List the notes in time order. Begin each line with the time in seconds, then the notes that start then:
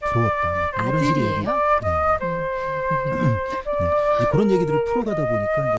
0.01 D5
0.72 C5
1.44 D5
1.82 D#5
2.19 C5
3.65 D5
4.31 A#4
5.06 D#5